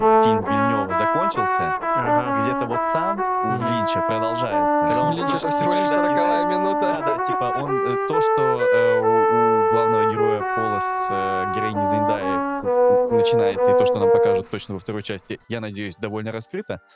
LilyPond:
\new Staff \with { instrumentName = "trombone" } { \time 4/4 \tempo 4 = 133 a4 cis'4 e'4 fis'4 | e'8 d'8 cis'4 e'4 fis'4 | e'2 d'4. cis'8 | d'2.~ d'8 e'8 |
fis'4 g'4 a'4 b'4 | a'2~ a'8 gis'8 fis'4~ | fis'2 d'4 cis'4 | b4 ais4 b4 ais4 | }